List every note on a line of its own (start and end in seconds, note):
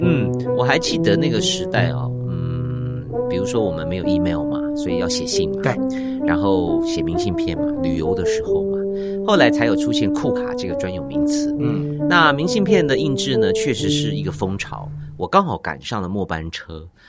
0.01 0.44 B2
0.44 0.89 B3
0.89 1.34 E3
1.36 1.74 F#3
1.74 3.08 B2
3.12 3.54 B3
3.54 3.98 C#4
4.03 4.88 D4
4.88 5.31 B3
5.31 5.75 G3
5.75 6.20 C4
6.20 6.64 D4
6.66 7.11 E4
7.13 7.32 F4
7.32 7.54 E4
7.56 7.76 D4
7.76 7.98 C4
8.03 8.21 A#3
8.21 8.43 A3
8.46 9.33 G3
9.33 10.22 D4
10.23 10.67 B3
10.68 11.12 C#4
11.12 11.56 D4
11.56 11.99 D3
11.99 12.21 D4
12.22 12.44 C#4
12.44 12.66 B3
12.66 12.88 A3
12.88 13.32 G3
13.32 13.76 A3
13.79 14.23 D3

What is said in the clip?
嗯，我还记得那个时代哦，嗯，比如说我们没有 email 嘛，所以要写信嘛，对，然后写明信片嘛，旅游的时候嘛，后来才有出现库卡这个专有名词。嗯，那明信片的印制呢，确实是一个风潮，我刚好赶上了末班车。